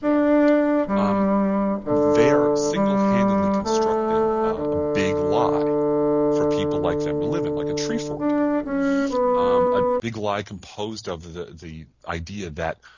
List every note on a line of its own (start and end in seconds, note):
0.02 0.87 D4
0.87 1.78 G3
1.85 2.74 D3
2.74 3.63 G3
3.63 4.54 A3
4.55 8.18 D3
8.18 8.63 D4
8.64 9.09 C#4
9.09 10.00 B3